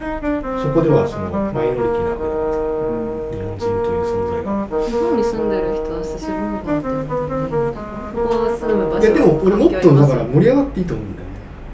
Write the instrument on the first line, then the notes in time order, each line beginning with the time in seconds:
bassoon
0.00 D#4
0.21 D4
0.42 C4
0.88 A#3
1.10 G#3
1.31 G3
1.52 D#3
1.76 A#3
2.16 D#3
3.59 A#3
4.44 G3
4.70 D#3
4.90 A#3
5.34 D#3
6.20 D#4
6.66 D4
6.82 C4
7.08 B3
7.28 C4
7.50 A#3
7.75 G#3
8.14 A#3
8.59 D#3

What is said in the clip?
そこではそのマイノリティなわけだからさ。うん。日本人という存在が。日本に住んでる人は寿司ボンバーって言われてもいいんですか？そこは住む場い所やでも俺もっ関係ありますとだから盛り上がっていいと思うんだよね。